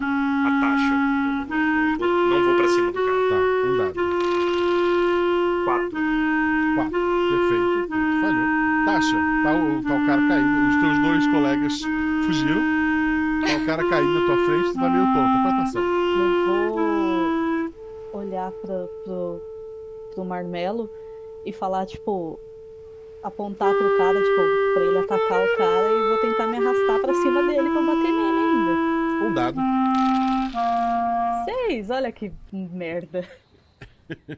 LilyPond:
\new Staff \with { instrumentName = "clarinet" } { \time 4/4 \tempo 4 = 61 cis'4. dis'8 f'4 fis'4 | f'2 dis'4 f'4 | dis'2 d'2 | dis'2 f'4 c'4 |
f'4 e'4 a'2~ | a'1 | g'4. a'16 ais'16 a'4 g'8 f'8 | e'2 c'4 ais4 | }